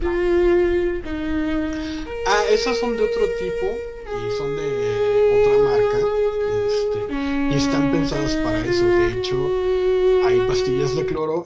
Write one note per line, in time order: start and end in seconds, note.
0.01 1.03 F4
1.04 2.06 D#4
2.06 4.06 A#4
4.06 7.09 G#4
7.09 8.11 C#4
8.13 8.64 D#4
8.64 9.11 F4
9.11 11.14 F#4